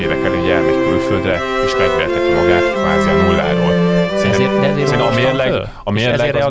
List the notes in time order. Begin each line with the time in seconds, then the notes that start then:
0.00 C3 E4 G4 C5
1.33 C4 G4 C5 E5
1.71 B3
2.03 A3 F4 F5
2.70 G3 G4 E5
3.39 F3 A4 D5
4.08 G3 G4 B4
4.77 C3 C5 E5